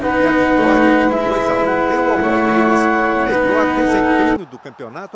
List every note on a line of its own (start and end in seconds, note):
0.00 0.57 B3
0.00 1.09 D#4
0.00 2.18 B4
0.00 1.11 F#5
0.57 1.09 A3
1.09 2.18 G#3
1.09 3.27 E4
1.09 1.65 E5
1.65 4.36 F#5
2.20 3.28 A3
2.20 3.30 C#5
3.28 4.36 B3
3.28 4.36 D#4
3.28 3.83 B4
3.83 4.36 A4